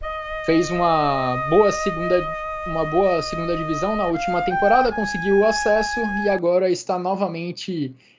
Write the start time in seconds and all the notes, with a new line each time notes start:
0.01 D#5
4.13 F5
4.49 G5
4.90 G#5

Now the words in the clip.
Fez uma boa segunda uma boa segunda divisão na última temporada, conseguiu o acesso e agora está novamente